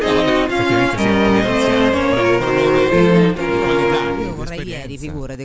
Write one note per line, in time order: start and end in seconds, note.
0.00 0.49 C4
0.00 0.49 D#4
0.00 0.24 G#4
0.00 0.48 D#5
0.25 0.47 F#4
0.47 0.97 C#4
0.47 1.45 C#4
0.47 0.95 F4
0.47 0.96 F5
0.96 1.45 G3
0.96 1.42 A#4
0.96 1.92 D#5
1.42 1.92 A3
1.42 1.92 C4
1.42 2.14 C5
1.92 2.39 A#3
1.92 2.16 C#4
1.92 2.40 C#5
2.16 2.40 F4
2.16 2.88 A#4
2.39 2.87 D#3
2.39 2.89 F#4
2.39 3.35 C5
2.89 3.35 F3
2.89 3.11 F4
2.89 3.35 A4
3.11 3.35 D#4
3.35 4.30 A#3
3.35 4.32 C#4
3.35 4.31 F4
3.35 4.35 A#4